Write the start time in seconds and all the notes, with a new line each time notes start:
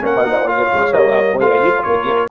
0.00 A#3 C#4 A#4 F#5
0.24 D#4 C5
0.46 F4 C#5 F5
0.73 G#3
0.91 G3 A#3 D#5
1.36 A3 F4 C5 F5
1.82 A#3 A#4 C#5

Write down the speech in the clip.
me falta cualquier cosa, voy allí porque tiene